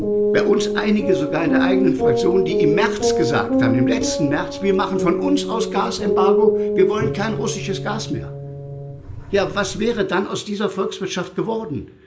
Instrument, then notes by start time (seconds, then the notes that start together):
tuba
0.00 G#3
0.99 C#4
1.47 C4
1.99 A#3
2.48 G#3
3.00 A#3
3.49 C4
4.00 C#4
4.98 F#3
5.99 G#3
7.00 C#3